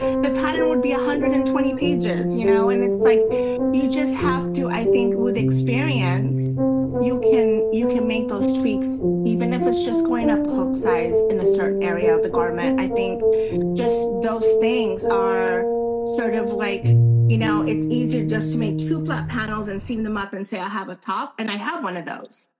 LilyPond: \new Staff \with { instrumentName = "tuba" } { \time 4/4 \tempo 4 = 100 c'4 b4 c'4 f4 | g4 a8 b8 c'4 f4 | g4 c2 c'8 b8 | a4 b4 c'4 f4 |
f'8 e'8 d'8 c'8 ais8 a8 g4 | a8 ais8 c'8 ais8 a8 f8 ais4 | a4 ais2. | ais,4 dis2. | }